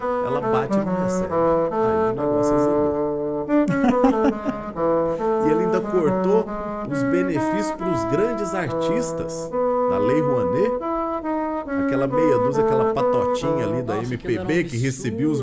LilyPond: \new Staff \with { instrumentName = "bassoon" } { \time 4/4 \tempo 4 = 139 b4 a8 g8 fis4 e4 | a4 d2. | d'8 cis'8 b8 a8 gis4 e4 | a4. gis8 fis4 gis4 |
cis'4 dis'4 e'2 | e2 b2~ | b4 e'4 dis'4 cis'4 | b4 a4 b4 e4 | }